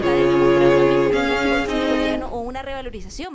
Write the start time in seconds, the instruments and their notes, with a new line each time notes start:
0.00 cello C#3, viola F4, violin G#4 C#5
1.10 viola C#4, cello C#4, violin F5
1.66 cello C4, viola D#4, violin D#5